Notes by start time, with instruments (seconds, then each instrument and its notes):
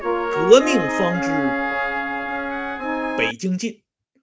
0.00 bassoon A#3, saxophone F4, oboe A#4, trumpet C#5
0.30 saxophone F#4
0.56 bassoon C4, saxophone F4, oboe G#4, trumpet D#5
0.84 saxophone D#4
1.08 bassoon C#4, trumpet F5
1.15 saxophone C#4
1.68 bassoon C#3
2.24 bassoon C#4
2.50 trumpet F#5
2.77 bassoon C4, saxophone D#4, trumpet G#5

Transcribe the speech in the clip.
？“革命方知北京近，